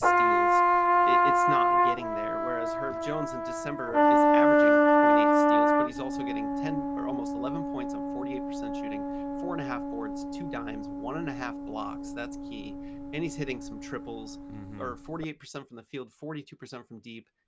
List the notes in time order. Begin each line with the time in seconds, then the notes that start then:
0.03 F4
1.97 E4
3.93 D4
5.88 C#4